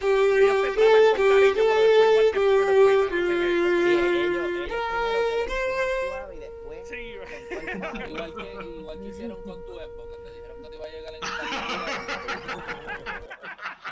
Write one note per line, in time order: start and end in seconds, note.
0.01 0.76 G4
0.76 1.15 A4
1.17 1.55 G4
1.55 2.33 A4
2.34 3.10 G4
3.10 4.66 F4
4.69 5.47 A#4
5.48 6.25 C5
6.25 13.26 A#4